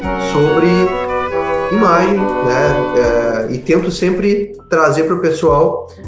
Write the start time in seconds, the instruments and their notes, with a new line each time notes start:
0.00 bassoon F#3, saxophone C#4, violin A#4, oboe F#5
0.44 bassoon A#3, saxophone F#4, violin C#5
0.85 bassoon B3, oboe E5
1.07 violin B4, oboe D5
1.27 bassoon E3, saxophone G4, oboe C#5
1.71 bassoon F#3, saxophone F#4, violin A#4
1.92 saxophone E4
2.13 bassoon B2, saxophone D4, violin F#4, oboe B4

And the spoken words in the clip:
sobre imagem, né? É, e tento sempre trazer para o pessoal